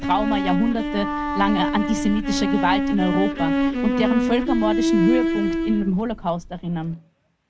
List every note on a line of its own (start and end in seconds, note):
0.00 0.74 C#4
0.77 2.23 D4
2.23 2.97 C#4
2.97 3.34 D4
3.37 3.73 C#4
3.73 4.46 B3
4.46 5.94 E4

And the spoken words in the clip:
Trauma jahrzehntelanger antisemitischer Gewalt in Europa und deren völkermordischen Höhepunkt in dem Holocaust erinnern.